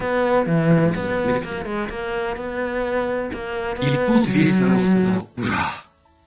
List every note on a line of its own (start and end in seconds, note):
0.00 0.46 B3
0.46 0.93 E3
0.95 1.42 B3
1.43 1.65 A#3
1.65 1.89 G#3
1.89 2.36 A#3
2.36 3.30 B3
3.33 3.76 A#3
3.76 4.23 B3
4.26 5.21 F#3